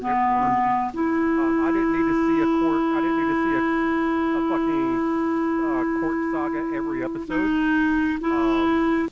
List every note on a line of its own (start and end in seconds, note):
0.00 0.91 B3
0.93 7.27 E4
7.27 8.18 D#4
8.20 9.08 E4